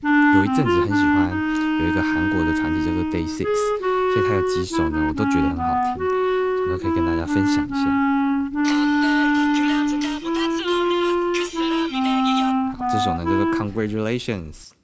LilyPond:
\new Staff \with { instrumentName = "clarinet" } { \time 4/4 \tempo 4 = 141 d'4 c'8 f'8 d'4 dis'4~ | dis'1 | gis'4 fis'2 e'8 dis'8 | cis'4 b4 fis'2 |
e'4 d'4 cis'2 | d'1 | e'4 f'2 e'4 | c'2 b4 e'4 | }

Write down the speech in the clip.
有一阵子很喜欢 有一个韩国的团体叫做 Day Six，所以它有几首呢，我都觉得很好听，想说可以跟大家分享一下。好，这首呢叫做 Congratulations。